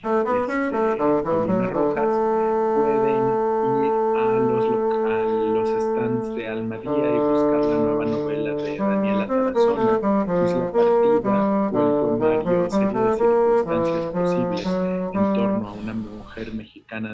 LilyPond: \new Staff \with { instrumentName = "bassoon" } { \time 4/4 \tempo 4 = 123 a8 b8 cis'8 a8 d8 e8 fis8 d8 | a1~ | a1~ | a2 d2~ |
d2 g4 c'8 ais8 | a8 g8 f4 ais4 g4 | d4 dis8 f8 g8 a8 ais4 | e4 f4 fis4 g4 | }